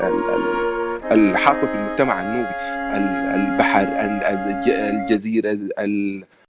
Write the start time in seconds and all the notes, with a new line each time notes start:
0.00 A#3 F4 A#4 C#5
1.01 C4 D#4 G#4 D#5
2.00 C#4 F5